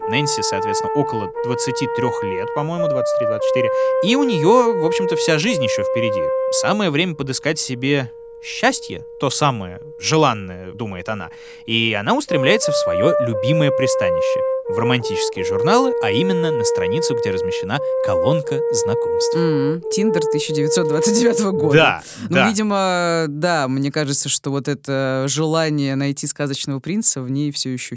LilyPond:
\new Staff \with { instrumentName = "horn" } { \time 4/4 \tempo 4 = 88 a'2 ais'2 | d''4 c''4 ais'2 | c''2 ais'2~ | ais'1~ |
ais'2 c''8 d''4 c''8~ | c''4. ais'8 a'8 ais'4.~ | ais'2 c''4 ais'4~ | ais'4 a'4 ais'4. a'8 | }